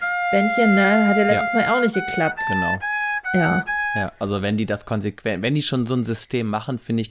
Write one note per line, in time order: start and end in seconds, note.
0.00 1.92 F5
1.92 2.35 F#5
2.36 2.79 A5
2.80 3.22 G#5
3.23 3.65 F#5
3.65 4.08 G#5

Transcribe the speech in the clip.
Bändchen, ne, hat ja letztes Mal auch nicht geklappt. Genau. Ja. Ja, also wenn die das konsequent, wenn die schon so ein System machen, finde ich